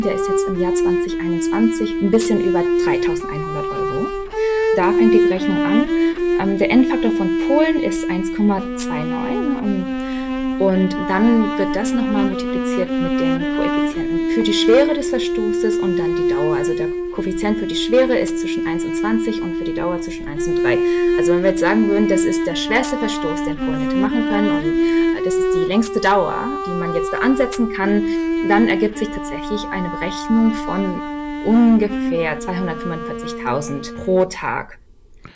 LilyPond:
\new Staff \with { instrumentName = "viola" } { \time 4/4 \tempo 4 = 56 g'8 f'8 e'4 f'4 g'4 | a'8 f'8 d'8 e'16 f'16 e'2 | b4 c'4 d'4 c'8 b8 | c'8 d'8 e'4 f'2 |
e'2. f'4 | e'4 d'4 c'8 d'8 e'8 fis'8 | g'2 e'4 d'4~ | d'4.~ d'16 c'16 ais2 | }